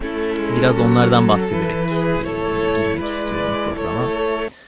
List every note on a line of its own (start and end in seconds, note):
0.00 0.37 A3
0.00 1.49 C#4
0.00 0.74 E4
0.00 1.51 A4
0.37 0.75 G#3
0.74 1.50 F#3
0.74 1.11 F#4
1.12 1.87 A4
1.50 2.23 E3
1.50 4.48 E4
1.50 2.23 B4
1.89 2.25 G#4
2.23 2.98 A3
2.23 2.96 A4
2.23 2.98 C#5
2.96 3.75 G#3
2.96 3.71 B4
2.96 3.76 D5
3.74 4.48 A3
3.74 4.48 A4
3.74 4.48 C#5